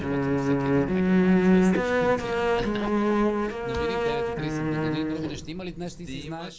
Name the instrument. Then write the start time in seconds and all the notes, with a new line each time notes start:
cello
0.00 C#3
0.87 F#3
1.75 B3
2.19 A#3
2.64 G#3
3.49 A#3
4.36 D#3